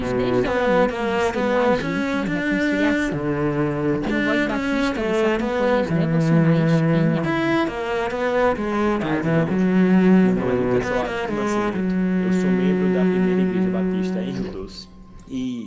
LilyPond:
\new Staff \with { instrumentName = "cello" } { \time 4/4 \tempo 4 = 133 b,4 b4 ais4 b4 | cis'4 d'2 d4~ | d4 d'4 cis'4 a4 | b4 e2. |
e'4 ais4 b4 gis4 | dis8 e8 fis2 b,4 | b8 ais8 gis4 fis2~ | fis1 | }